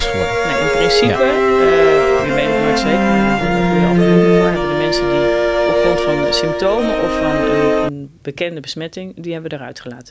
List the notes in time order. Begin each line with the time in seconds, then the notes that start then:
0.00 A#3 A#4 C#5 F5
0.59 G#4
1.13 C4 G4 C5 E5
1.69 A#3
2.25 A3 C4 F5
2.81 G3
3.39 F3 F4 A#4
3.96 A4 D#5
4.53 A#3 A#4 D5
6.77 C4 D#4 D#5
7.36 A4